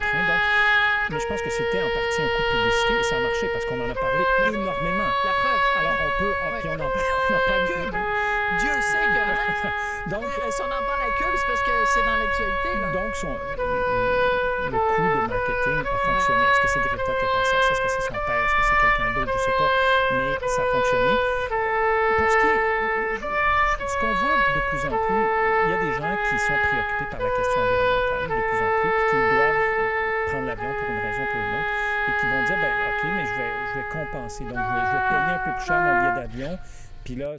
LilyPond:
\new Staff \with { instrumentName = "oboe" } { \time 4/4 \tempo 4 = 53 gis'4 ais'2~ ais'8 c''8 | cis''2 c''4 gis'4~ | gis'4 cis''2. | b'4 a'8 b'8 cis''4 c''4 |
d''4 c''4 b'4 a'4~ | a'8 d''8 cis''4 a'4 gis'4 | b'4 a'2 gis'4~ | gis'2~ gis'8 fis'4 f'8 | }